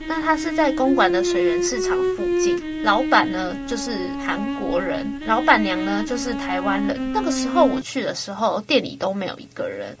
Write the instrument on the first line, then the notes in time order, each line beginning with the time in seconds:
viola
0.00 D#4
0.85 F4
1.72 F#4
2.17 F4
2.60 D#4
3.47 C#4
5.21 D#4
6.07 C#4
6.95 C4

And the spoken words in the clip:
那它是在公馆的水源市场附近。老板呢就是韩国人，老板娘呢就是台湾人。那个时候我去的时候，店里都没有一个人。